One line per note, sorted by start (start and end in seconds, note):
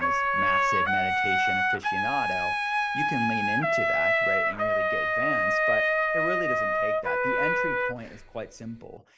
0.00 0.86 C#5
0.86 1.76 F#5
1.83 3.62 G#5
3.62 4.53 E5
4.58 7.04 D#5
7.04 7.95 B4